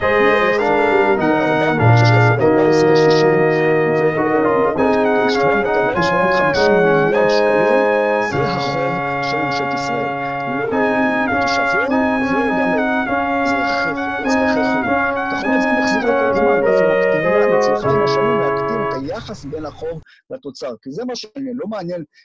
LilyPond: <<
  \new Staff \with { instrumentName = "trumpet" } { \time 4/4 \tempo 4 = 101 dis''4 f''4 fis''4 f''4 | dis''1 | gis''8 fis''8 f''8 fis''8 gis''4 fis''4 | gis''2 f''2~ |
f''2 gis''4 f''4 | gis''4. fis''8 f''4. fis''8 | gis''8 fis''8 f''8 fis''8 gis''4 fis''8 f''8 | dis''2 cis''2 | }
  \new Staff \with { instrumentName = "horn" } { \time 4/4 c''4 ais'2~ ais'8 gis'8 | fis'2. ais'4 | gis'2 cis''2 | c''2 gis'2~ |
gis'1~ | gis'1~ | gis'2. cis''4~ | cis''4 c''4 gis'2 | }
  \new Staff \with { instrumentName = "trombone" } { \time 4/4 gis'4 d'4 dis'4 d'4 | ais2. fis'8 f'8 | dis'4 cis'8 dis'8 f'4 dis'8 cis'8 | dis'2 cis'2~ |
cis'2 dis'4 cis'4 | dis'8 cis'8 dis'4 cis'2 | dis'4 cis'4 dis'4 cis'4 | ais'4 gis'8 fis'8 e'2 | }
  \new Staff \with { instrumentName = "tuba" } { \time 4/4 gis4. g8 dis4 ais,4 | dis2. dis'8 cis'8 | c'4 cis'4 f8 fis8 gis4~ | gis2 cis2~ |
cis2 c'4 cis'4 | c'2 cis'2 | c'4 cis'4 c'4 ais8 gis8 | fis4 gis4 cis2 | }
>>